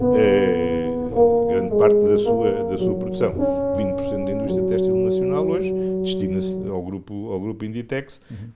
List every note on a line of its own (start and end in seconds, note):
0.00 1.11 B3
1.14 1.69 A#3
1.69 2.25 G#3
2.25 2.78 A#3
2.78 3.34 F#3
3.38 4.47 C#4
4.47 6.70 F#3